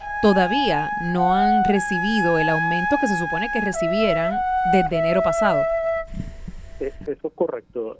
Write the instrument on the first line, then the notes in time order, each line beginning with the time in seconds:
flute
0.00 G#5
1.15 F#5
1.72 G#5
3.73 E5
4.30 F#5
4.91 E5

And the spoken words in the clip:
todavía no han recibido el aumento que se supone que recibieran desde enero pasado. Eh, eso es correcto.